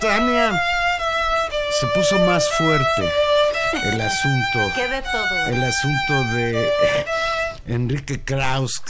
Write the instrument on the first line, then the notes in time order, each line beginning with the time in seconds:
violin
0.00 E5
0.50 F5
0.99 E5
1.50 D5
2.50 E5
3.00 D5
3.53 E5
3.74 F#5
3.98 G5
5.04 F#5
5.51 G5
6.53 D5
7.06 E5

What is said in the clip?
Tania se puso más fuerte el asunto. ¿Qué de todo? El asunto de Enrique Kraus,